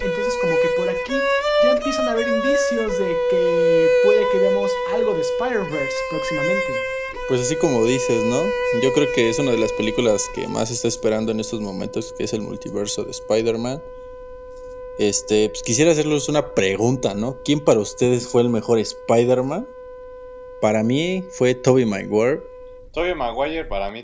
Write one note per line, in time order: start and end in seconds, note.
0.00 1.07 B4
1.08 1.42 C#5
1.42 1.77 D5
1.81 2.16 D#5
2.16 2.87 C#5
2.87 5.70 B4
5.70 7.13 C5
7.14 10.35 B4
10.35 10.70 A4
10.70 22.85 B4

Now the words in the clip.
Entonces como que por aquí ya empiezan a haber indicios de que puede que veamos algo de Spider-Verse próximamente. Pues así como dices, ¿no? Yo creo que es una de las películas que más está esperando en estos momentos, que es el multiverso de Spider-Man. Este, pues quisiera hacerles una pregunta, ¿no? ¿Quién para ustedes fue el mejor Spider-Man? Para mí fue Tobey Maguire. Tobey Maguire para mí